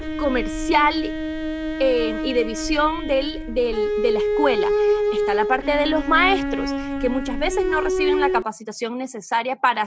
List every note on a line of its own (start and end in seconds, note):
0.00 3.72 D#4
3.72 5.60 G#4
5.61 7.49 C#4
7.49 8.42 F#4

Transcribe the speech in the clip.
comercial Em, y de visión del, de la escuela. Está la parte de los maestros, que muchas veces no reciben la capacitación necesaria para